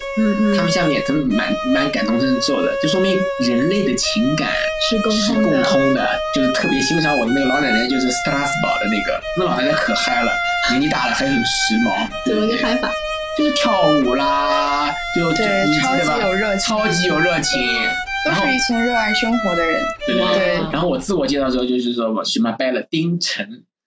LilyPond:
\new Staff \with { instrumentName = "violin" } { \time 4/4 \tempo 4 = 93 cis''2 dis''4 cis''4~ | cis''2~ cis''16 dis''4.~ dis''16~ | dis''16 cis''4 dis''4 gis''4 fis''8.~ | fis''16 f''2 dis''4 f''8.~ |
f''8. g''2 dis''4~ dis''16~ | dis''8. d''4 dis''4 f''4~ f''16~ | f''2 g''4 fis''4 | g''4 fis''4 e''4 d''4 | }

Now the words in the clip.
嗯嗯，他们下面也都蛮蛮感同身受的，就说明人类的情感是共是共通的。就是特别欣赏我的那个老奶奶，就是斯特拉斯堡的那个，那老奶奶可嗨了，年纪大了还很时髦。怎么个嗨法？就是跳舞啦，就对，超级有热情，超级有热情，都是一群热爱生活的人。对对对。然后我自我介绍的时候，就是说我去嘛拜了丁晨，